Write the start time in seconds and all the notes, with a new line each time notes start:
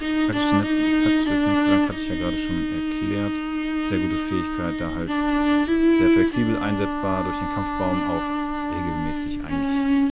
0.00 D#4
0.32 D4
0.62 D#4
1.26 D4
1.91 D#4
5.07 D4
5.67 E4
6.32 D4
9.48 C#4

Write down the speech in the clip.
taktische Netz taktisches Netzwerk hatte ich ja grade schon erklärt. Sehr gute Fähigkeit, da halt sehr flexibel einsetzbar, durch den Kampfbaum auch regelmäßig eigentlich